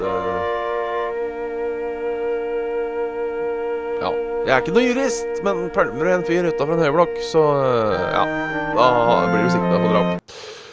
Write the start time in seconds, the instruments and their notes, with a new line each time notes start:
0.00 cello A#3, trombone F4, flute A#4, clarinet D5
1.12 trombone D4, clarinet F5
7.89 cello D#3, trombone D#4, clarinet G5
8.50 trombone D4
8.80 clarinet F5
9.04 cello F3, trombone C4, flute A4
9.60 clarinet D#5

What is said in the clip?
uh, Ja. Jeg er ikke noen jurist, men pælmer du en fyr utafor en høyblokk, så uh, ja. Da blir du sikta for drap.